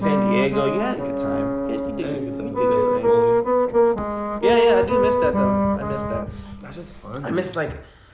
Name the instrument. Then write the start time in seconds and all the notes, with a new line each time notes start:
bassoon
0.00 G3
0.51 G#3
0.96 C#3
2.53 B3
3.01 A#3
3.43 B3
3.72 A#3
3.94 G#3
4.40 A#3
4.87 B3
5.32 G3
5.79 G#3